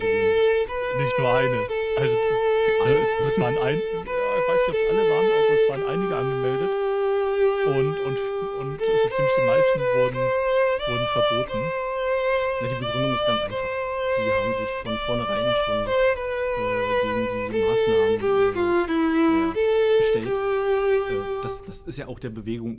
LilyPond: \new Staff \with { instrumentName = "violin" } { \time 4/4 \tempo 4 = 89 a'4 b'4. a'4.~ | a'2 b'4 a'4~ | a'8 g'2.~ g'8~ | g'4 a'8 c''4 b'8 c''4 |
d''4 c''2 d''4 | c''2 d''4. c''8 | b'2 a'4 g'8 f'8 | e'4 a'4 g'2 | }